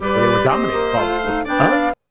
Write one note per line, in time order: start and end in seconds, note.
0.00 0.47 G3
0.00 0.95 G4
0.00 0.50 B4
0.00 0.48 D5
0.48 0.72 C4
0.48 1.44 C5
0.48 0.97 D#5
0.72 0.96 A#3
0.96 1.44 A3
0.96 1.20 F4
0.96 1.45 F5
1.23 1.45 D#4
1.44 1.94 B3
1.44 1.93 D4
1.44 1.93 D5
1.44 1.71 G5
1.71 1.94 F5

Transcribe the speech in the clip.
They were, they were dominating college football. Huh?